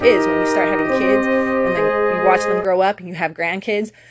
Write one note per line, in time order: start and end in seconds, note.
0.00 0.87 D#4
0.00 1.75 G4
0.00 0.88 A#4
0.00 2.65 D#5
0.87 1.75 C4
0.87 2.65 C5
1.75 2.63 G#3
1.75 2.63 G#4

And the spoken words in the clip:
is when you start having kids and then you watch them grow up and you have grandkids